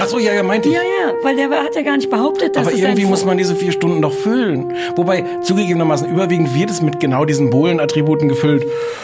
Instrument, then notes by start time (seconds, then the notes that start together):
horn
0.00 A#4
1.84 G4
4.49 F4
7.19 A#4